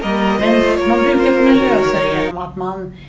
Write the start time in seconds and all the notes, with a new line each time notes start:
0.00 G3 A#3 A#4 D#5
0.38 A3 F4 C5
0.76 A#3 A#4 C#5
1.18 C5
1.53 D#3 F#4 C#5
1.97 D#4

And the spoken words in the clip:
Men s- man brukar kunna lösa det genom att man,